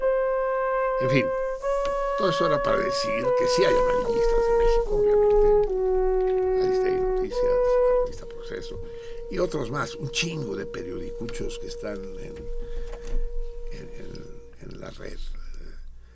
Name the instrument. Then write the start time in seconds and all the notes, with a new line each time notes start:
horn
0.00 C5
1.61 C#5
3.23 B4
4.05 A#4
4.86 G#4
5.66 F#4
7.30 B4
8.09 A#4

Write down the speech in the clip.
En fin, todo eso era para decir que sí hay amarillistas en México, obviamente. Aristegui Noticias, la revista Proceso, y otros más, un chingo de periodicuchos que están en, en, la red, eh,